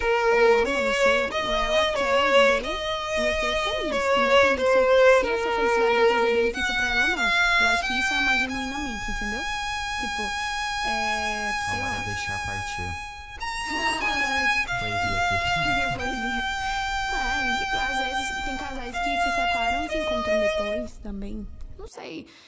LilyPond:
\new Staff \with { instrumentName = "violin" } { \time 4/4 \tempo 4 = 92 ais'4 cis''4 dis''4 cis''4 | dis''2 cis''4 c''4 | ais'2 fis''4 f''4 | g''4 gis''2.~ |
gis''1~ | gis''8 ais''4 gis''4 f''4.~ | f''8 g''2.~ g''8~ | g''4 f''4. dis''4. | }